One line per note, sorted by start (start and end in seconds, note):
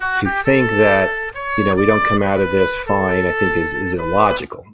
0.00 0.22 F#4
0.24 0.44 G4
0.44 1.32 A4
1.34 1.76 C#5
1.76 2.20 D5
2.20 2.86 B4
2.86 3.96 A4
3.97 4.40 B4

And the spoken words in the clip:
To think that you know we don't come out of this fine, I think is is illogical.